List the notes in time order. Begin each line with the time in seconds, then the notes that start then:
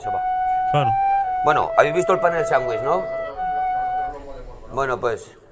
0.00 F#5
0.83 G5
1.23 F#5
1.65 E5
3.32 F#5